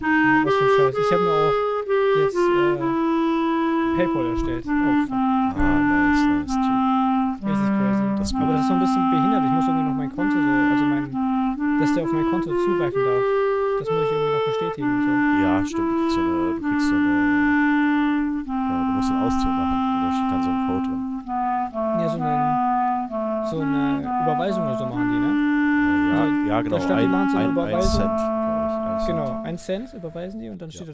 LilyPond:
\new Staff \with { instrumentName = "clarinet" } { \time 4/4 \tempo 4 = 65 dis'8 g'8 gis'4 g'8 f'8 e'4~ | e'4 d'8 c'8 d'4 c'4 | g4 c'2 d'4 | c'8 d'8 e'8 f'8 g'4 a'4 |
d'4 e'4 d'2 | c'2. b8 a8 | b4 a8 cis'8 b8 a8 d'4~ | d'4 cis'4 a2 | }